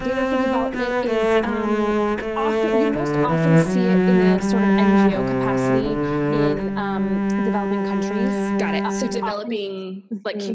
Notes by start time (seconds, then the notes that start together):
0.00 C4
0.74 B3
1.06 A3
1.44 G#3
2.21 A3
2.94 D3
3.29 E3
3.66 F#3
4.39 G3
5.13 C3
5.83 D3
6.58 G3